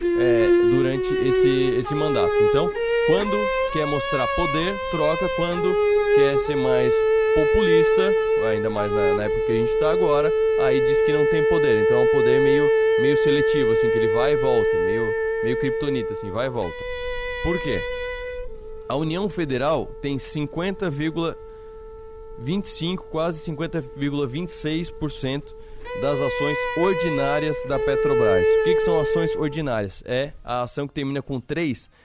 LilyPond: \new Staff \with { instrumentName = "viola" } { \time 4/4 \tempo 4 = 65 f'4 fis'4 gis'4 ais'8 c''8 | cis''4 c''4 gis'4 a'4~ | a'4. gis'8 a'2~ | a'1~ |
a'2 b'2 | a'1~ | a'1 | b'2 a'2 | }